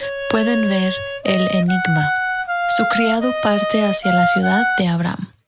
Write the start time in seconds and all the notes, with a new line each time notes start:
0.01 C#5
1.23 D#5
1.67 F#5
2.46 F5
3.19 D#5
4.02 F5
4.41 F#5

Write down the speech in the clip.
Pueden ver el enigma. Su criado parte hacia la ciudad de Abraham